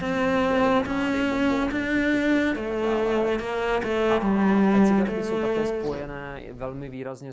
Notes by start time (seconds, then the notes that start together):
0.00 C4
0.85 C#4
1.71 D4
2.55 A3
3.40 A#3
3.83 A3
4.21 G3
5.07 A3